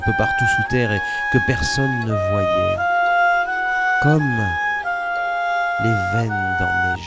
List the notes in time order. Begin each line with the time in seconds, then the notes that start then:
0.00 G5
0.67 G#5
2.08 D#5
2.77 F5
3.45 F#5
4.18 G#5
4.83 F5
6.28 F#5